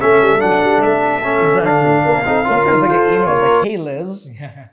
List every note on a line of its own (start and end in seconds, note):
0.00 0.21 A3
0.00 0.39 C#4
0.00 2.04 A4
0.00 0.40 E5
0.21 0.41 G3
0.39 0.63 F#3
0.39 1.21 D4
0.39 0.81 F#5
0.63 0.81 G3
0.81 1.62 A3
0.81 1.63 E5
1.23 1.63 C#4
1.62 2.03 D3
1.62 2.24 D4
1.62 2.87 F5
2.04 2.26 A#3
2.04 2.24 A#4
2.25 2.45 C4
2.25 2.44 D#4
2.25 2.45 A4
2.44 2.65 C#4
2.44 3.64 F4
2.44 2.86 A#4
2.65 2.85 D#4
2.85 3.25 F4
2.85 3.28 A4
2.85 3.25 C5
3.25 3.64 A#3
3.25 3.64 A#4
3.25 3.64 C#5